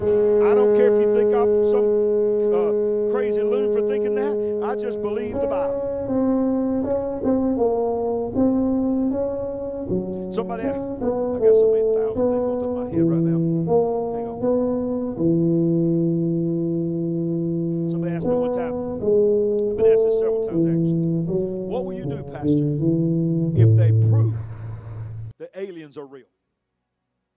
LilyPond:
\new Staff \with { instrumentName = "tuba" } { \time 4/4 \tempo 4 = 79 gis1~ | gis2. cis'4 | c'4 cis'8 c'8 ais4 c'4 | cis'4 fis4 cis'8 b8 a4 |
b4 e4 ais4 b4 | e1 | b4 gis4 a4 e4 | fis4 cis8 d8 e4 a,4 | }